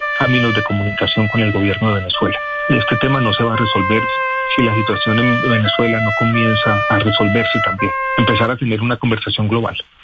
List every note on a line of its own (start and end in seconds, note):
0.00 0.68 D5
0.68 2.09 E5
2.13 3.53 D5
3.53 4.91 C5
4.91 5.62 D5
5.64 6.33 E5
6.33 7.04 D5
7.06 7.76 E5
7.78 8.47 C5